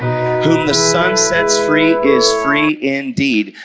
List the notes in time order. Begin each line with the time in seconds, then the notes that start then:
0.00 B2 D#4 F#4 B4
0.67 E3 E4 G#4
0.98 F#3 A4
1.35 G#3 B4
2.03 A3 C#5
2.36 A4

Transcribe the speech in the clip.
Whom the Son sets free is free indeed.